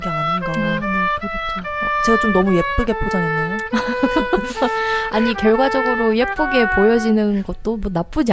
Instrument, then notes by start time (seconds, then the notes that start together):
oboe
0.00 E5
0.41 C5
0.81 D5
1.20 E5
1.63 D5
2.45 C#5
2.89 A4
3.71 B4
4.54 A4
5.12 B4
5.33 G4
5.52 A4
6.19 G4
6.35 F#4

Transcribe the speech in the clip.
게 아닌가. 아, 네, 그렇죠. 어, 제가 좀 너무 예쁘게 포장했나요? 아니, 결과적으로 예쁘게 보여지는 것도 뭐 나쁘지